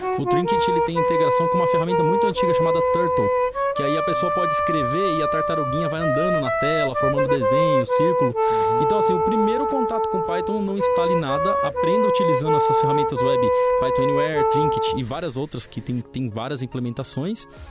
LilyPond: \new Staff \with { instrumentName = "saxophone" } { \time 4/4 \tempo 4 = 128 fis'8 f'8 ais'4 b'2 | ais'4 b'2~ b'8 cis''8 | d''1~ | d''8. dis''4 e''4 d''8 c''16 b'16 c''16~ |
c''8. b'4 a'2~ a'16~ | a'2. b'4 | cis''4 b'4. a'4. | b'2~ b'8 a'4. | }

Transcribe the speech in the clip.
O Trinket ele tem integração com uma ferramenta muito antiga chamada Turtle, que aí a pessoa pode escrever e a tartaruguinha vai andando na tela, formando desenho, círculo. Uhum. Então assim, o primeiro contato com Python não instale nada, aprenda utilizando essas ferramentas web Python Anywhere, Trinket e várias outras que tem tem várias implementações